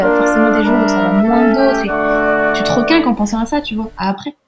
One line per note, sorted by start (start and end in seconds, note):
0.00 0.32 A#3
0.00 1.24 D4
0.00 0.62 F4
0.00 0.64 D5
0.33 0.63 A3
0.62 1.23 G3
0.62 1.23 A#4
0.62 1.84 E5
1.23 1.85 A3
1.23 1.87 C#4
1.23 1.54 A4
1.57 1.86 G4
1.84 3.10 D3
1.84 3.11 A3
1.84 3.10 F#4
1.84 3.08 D5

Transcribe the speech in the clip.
as forcément des jours où ça va moins que d'autres, et tu te requinques en pensant à ça, tu vois, après.